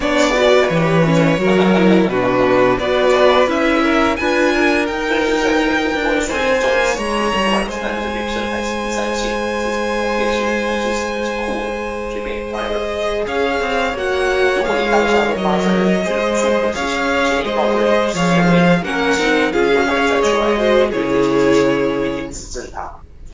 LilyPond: <<
  \new Staff \with { instrumentName = "violin" } { \time 4/4 \tempo 4 = 86 d''4 cis''2 b'4 | d''4 e''4 gis''4 g''4~ | g''4 gis''4 ais''4 gis''4~ | gis''1~ |
gis''2 dis''4 f''4 | fis''4 f''4 dis''2 | f''4 dis''4 f''4 fis''4 | f''4 dis''4 cis''2 | }
  \new Staff \with { instrumentName = "violin" } { \time 4/4 cis''8 b'4. ais'4 fis'4 | b'4. ais'8 b'8 ais'4.~ | ais'4 c''4 cis''4 c''4~ | c''1~ |
c''2. cis''4~ | cis''2. c''4 | cis''4 c''4 cis''8 c''8 ais'4 | gis'8 cis''4 c''8 gis'2 | }
  \new Staff \with { instrumentName = "viola" } { \time 4/4 d'8 fis'8 g'8 cis'8 fis'8 e'8 d'4 | fis'4 e'4 f'4 dis'4~ | dis'1~ | dis'1~ |
dis'2 gis'2 | fis'4 gis'4 ais'4 gis'4~ | gis'2. cis'8 dis'8 | f'16 fis'16 gis'4 fis'8 e'2 | }
  \new Staff \with { instrumentName = "cello" } { \time 4/4 b4 e4 fis4 b,4 | b4 cis'4 d'4 dis'4~ | dis'8 d'8 c'8 ais8 gis8 g8 gis4~ | gis1~ |
gis2. cis'8 c'8 | ais4 gis4 fis4 gis4 | cis'4 gis4 f4 ais8 c'8 | cis'4 gis4 cis2 | }
>>